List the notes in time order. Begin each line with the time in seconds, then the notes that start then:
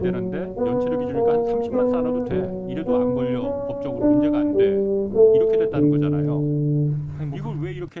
0.00 F#3
0.56 B3
1.14 A#3
1.72 B3
2.30 F#3
2.86 B3
3.41 C#4
4.01 D4
4.53 G3
5.14 A3
5.74 D3